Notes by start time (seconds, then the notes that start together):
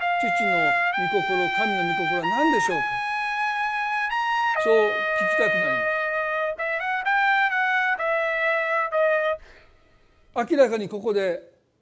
0.00 F5
0.92 G5
2.22 A#5
2.69 G#5
4.10 A#5
4.55 D#5
6.58 E5
6.79 F#5
7.05 G5
7.50 F#5
7.98 E5
8.91 D#5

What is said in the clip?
父の御心神の御心は何でしょうか？そう聞きたくなります。明らかにここで